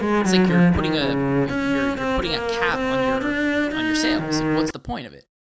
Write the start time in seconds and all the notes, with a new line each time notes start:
0.00 G#3
0.25 F#3
0.48 F3
0.77 D#3
1.00 C#3
1.48 C#4
1.97 C4
2.23 A#3
2.72 C4
3.21 D4
3.71 D#4
4.19 D#3